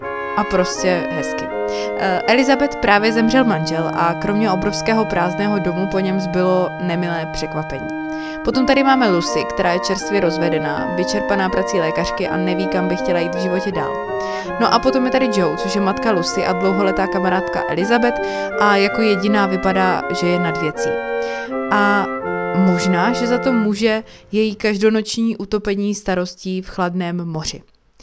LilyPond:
<<
  \new Staff \with { instrumentName = "trumpet" } { \time 4/4 \tempo 4 = 81 cis''4 dis''4 f''2 | g''1~ | g''2.~ g''8 f''8~ | f''8 ais''4 g''4 a''4 ais''8~ |
ais''8 g''4. gis''8 ais''4 gis''8~ | gis''2 f''4 a''4 | g''4 f''4 e''4 f''4 | g''4 e''4 f''2 | }
  \new Staff \with { instrumentName = "horn" } { \time 4/4 gis'4. ais'8 c''4 ais'4~ | ais'1~ | ais'1~ | ais'8 d''4 ais'4 c''4 d''8~ |
d''8 ais'4 c''4 cis''8 dis''8 cis''8 | c''4 cis''8 c''8 ais'4 c''4 | d''2 c''8 ais'8 gis'4 | cis''4 c''2. | }
  \new Staff \with { instrumentName = "trombone" } { \time 4/4 f'4 dis'2 d'4 | dis'1~ | dis'2.~ dis'8 f'8~ | f'4. dis'2 f'8~ |
f'8 dis'2 f'8 fis'8 f'8~ | f'2.~ f'8 e'8 | d'4 g'2 f'4 | ais'4 g'4 a'2 | }
  \new Staff \with { instrumentName = "tuba" } { \time 4/4 cis'4 c'4 gis4 ais4 | dis1~ | dis2~ dis8 dis'4 d'8~ | d'8 ais4 dis'8 d'8 c'4 ais8~ |
ais8 dis'8 d'8 c'8 ais8 gis8 g8 f8 | g8 gis8 ais8 c'8 cis'8 dis'8 f'4 | b8 g8 a8 b8 c'4 cis'4 | ais4 c'4 f2 | }
>>